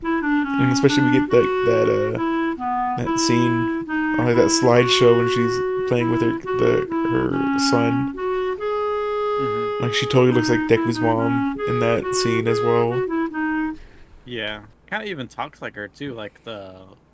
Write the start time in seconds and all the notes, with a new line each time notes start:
0.02 E4
0.22 D4
0.43 C#4
0.86 D4
1.27 F#4
2.14 E4
2.56 B3
3.03 E4
3.85 D#4
4.30 E4
4.73 F#4
5.96 E4
6.43 F#4
6.86 E4
7.28 C#4
8.14 F#4
8.57 G#4
10.27 D#4
10.72 E4
10.92 D#4
11.14 C#4
11.55 G#4
12.00 F#4
12.42 G#4
12.88 F#4
13.07 E4
13.30 D#4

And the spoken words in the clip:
And especially we get that that uh that scene, uh, like that slideshow when she's playing with her the her son. Mhm. Like she totally looks like Deku's mom in that scene as well. Yeah. Kind of even talks like her too, like the